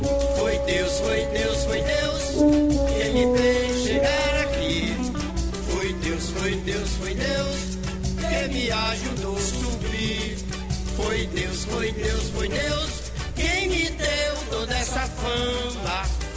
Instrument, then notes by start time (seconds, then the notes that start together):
tuba
0.00 C#4
2.37 D4
2.73 C#4
3.12 B3
3.92 C#4
4.70 F#3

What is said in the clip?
Foi Deus, foi Deus, foi Deus que me fez chegar aqui. Foi Deus, foi Deus, foi Deus que me ajudou a subir. Foi Deus, foi Deus, foi Deus quem me deu toda essa fama.